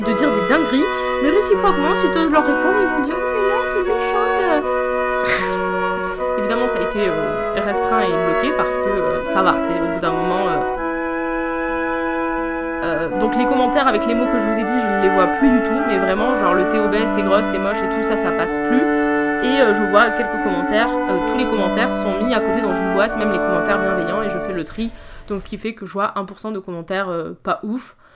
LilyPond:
<<
  \new Staff \with { instrumentName = "flute" } { \time 4/4 \tempo 4 = 78 e''4 dis''4 cis''4 b'4 | dis''4 fis''4 dis''4 cis''4 | dis''4 e''4 fis''8 e''8 dis''4 | e''4 fis''4 gis''2~ |
gis''4 fis''4 e''4 fis''4 | e''4 d''4 e''2 | fis''1 | e''2 d''2 | }
  \new Staff \with { instrumentName = "oboe" } { \time 4/4 b'2 ais'4 fis'4 | b'4 cis''4 b'4 ais'4 | b'2 cis''4. b'8~ | b'8 ais'8 b'2.~ |
b'2~ b'8 a'4.~ | a'8 g'8 fis'4 b'4 a'4~ | a'2. b'4~ | b'4 a'8 g'8 fis'2 | }
  \new Staff \with { instrumentName = "clarinet" } { \time 4/4 gis'4 fis'2 dis'4 | fis'1~ | fis'4 gis'4 fis'2 | e'4 fis'4 e'2~ |
e'4 d'4 e'4 d'4 | cis'4 d'2 cis'4 | d'1~ | d'4 cis'4 a2 | }
  \new Staff \with { instrumentName = "bassoon" } { \time 4/4 e4 b4 fis4 b,4 | b4 ais4 b4 fis4 | b8 ais8 gis4 ais4 b4 | cis'4 dis'4 e'2~ |
e'4 b4 cis'4 d'4 | a4 b8 a8 g4 a4 | d2 d'8 cis'8 b8 a8 | g4 a4 d2 | }
>>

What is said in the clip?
de dire des dingueries, mais réciproquement, si tu oses leur répondre, ils vont dire Oh là t'es méchante Évidemment, ça a été euh, restreint et bloqué parce que euh, ça va, tu sais, au bout d'un moment. Donc les commentaires avec les mots que je vous ai dit, je ne les vois plus du tout, mais vraiment, genre le t'es obèse, t'es grosse, t'es moche et tout ça, ça passe plus. Et euh, je vois quelques commentaires, euh, tous les commentaires sont mis à côté dans une boîte, même les commentaires bienveillants, et je fais le tri. Donc ce qui fait que je vois 1% de commentaires euh, pas ouf,